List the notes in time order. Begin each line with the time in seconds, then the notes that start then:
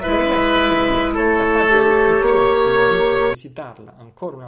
0.00 G#3 E4 B4 E5
1.13 A3 A4 C#5
1.69 G4
2.21 A#3 C#5